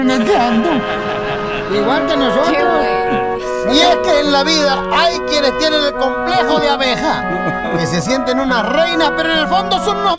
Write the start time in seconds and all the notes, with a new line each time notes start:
0.00 G#3 G#4 C5 D#5
1.68 C#4 C#5 E5
2.12 B3
2.51 A#3 F#4 F#5
3.38 B3 B4 D#5
4.23 F#3 A#4 C#5
5.07 B2 B4 D#5
5.90 B3 F#4
6.34 A#3
6.79 G#3 G#4
7.20 F#3
7.61 E3 C#5
8.03 C#3 E4 D#5
8.25 E5
8.46 F#3 F#4 C#5
8.88 E3
9.30 F#3 A#3
9.74 E4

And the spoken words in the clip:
en el que ando. Igual que nosotros. Y es que en la vida hay quienes tienen el complejo de abeja, que se sienten una reina, pero en el fondo son unos